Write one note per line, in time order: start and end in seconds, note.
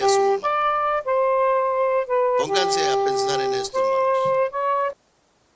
0.00 0.39 G4
0.42 1.03 D5
1.04 2.07 C5
2.07 2.45 B4
2.45 3.68 G4
3.72 4.50 C5
4.50 4.91 C#5